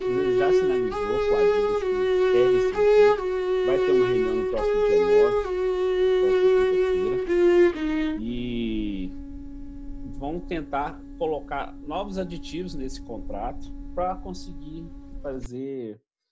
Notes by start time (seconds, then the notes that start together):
0.00 F#4
0.91 G#4
1.81 F#4
2.74 G#4
3.17 F#4
4.57 G#4
5.44 F#4
7.27 F4
7.74 D#4
8.19 C#4